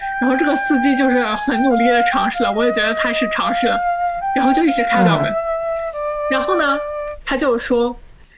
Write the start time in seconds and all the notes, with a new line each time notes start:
0.00 G5
1.28 G#5
1.51 G5
1.70 F5
2.10 G5
2.33 F5
2.53 D#5
3.41 F5
4.21 G5
4.66 F5
5.08 E5
5.92 D5